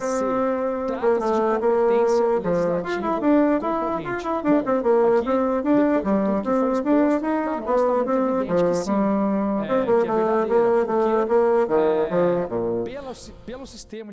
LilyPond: \new Staff \with { instrumentName = "bassoon" } { \time 4/4 \tempo 4 = 149 c'2~ c'8 ais8 a4 | ais2 f4 f'8 e'8 | d'4 e'4 f'8 e'8 d'8 c'8 | ais4 c'4 d'4 g4 |
c'4 d'4 dis'4 b4 | c'4 f4 g2 | c'8 ais8 a4 ais4 a4 | ais4 dis4 f4 ais,4 | }